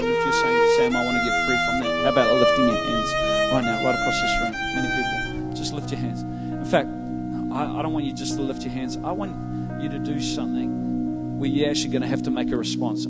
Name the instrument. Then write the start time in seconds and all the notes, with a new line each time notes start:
violin
0.00 A#4
0.91 F5
1.83 D5
2.70 D#5
3.62 F5
4.52 G5
5.39 F5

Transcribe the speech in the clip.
And if you're saying, Sam, I want to get free from that, how about lifting your hands right now, right across this room? Many people. Just lift your hands. In fact, I, I don't want you just to lift your hands. I want you to do something where you're actually going to have to make a response.